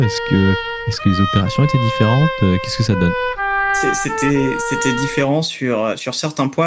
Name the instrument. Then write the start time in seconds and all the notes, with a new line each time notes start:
oboe
0.00 A#4
0.98 D#5
1.44 C5
2.91 B4
3.36 G4
4.07 A4
4.34 A#4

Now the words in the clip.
Est-ce que, est que les opérations étaient différentes? Euh, Qu'est-ce que ça donne? C'était c'était différent sur sur certains points.